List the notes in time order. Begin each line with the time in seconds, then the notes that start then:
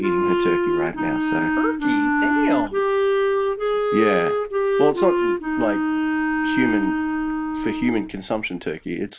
0.00 F4
0.94 D#4
1.78 D4
2.71 G4
3.57 G#4
4.50 G4
4.94 F4
5.39 D#4